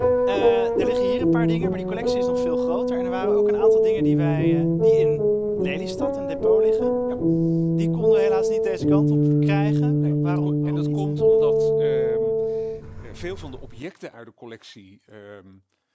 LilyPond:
\new Staff \with { instrumentName = "tuba" } { \time 4/4 \tempo 4 = 150 b4 ais4 b4 e4 | fis4 b2. | gis4 a4 d4 e4 | a4 gis4 fis4 cis'4 |
a4 b4 e2 | a2 d2~ | d1 | a1 | }